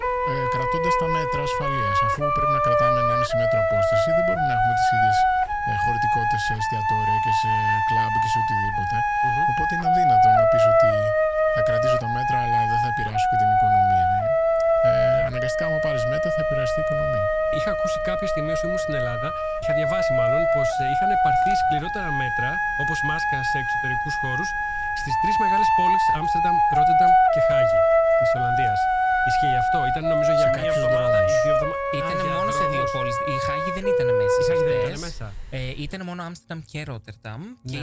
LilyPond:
\new Staff \with { instrumentName = "flute" } { \time 4/4 \tempo 4 = 55 b'4. cis''8 d''4 e''4 | fis''4 gis''4 a''2 | gis''4 fis''8 e''8 dis''4 gis''4 | fis''4 e''4 dis''2~ |
dis''2 e''4 fis''4 | gis''2. a''4 | gis''8 fis''8 e''4 fis''4. e''8 | dis''4 cis''2 b'4 | }